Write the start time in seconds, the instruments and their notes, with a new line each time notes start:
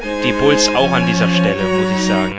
0.00 cello G#3, viola D#4, violin C5 G#5
0.77 cello F3, viola C#4, violin C#5
1.54 cello F#3, viola F#4, violin A#5
1.92 viola D#4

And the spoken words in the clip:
die Bulls auch an dieser Stelle, muss ich sagen.